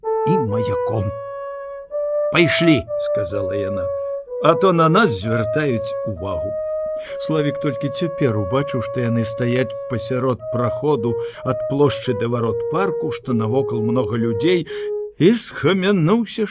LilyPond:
\new Staff \with { instrumentName = "horn" } { \time 4/4 \tempo 4 = 127 a'4 b'4 cis''2 | d''4 e''4 d''4 cis''4~ | cis''4 b'4 ais'4 dis''4 | cis''4 dis''2 cis''4~ |
cis''1~ | cis''2 dis''4 ais'4 | dis''4 cis''8 b'8 ais'2 | gis'2 ais'4 gis'4 | }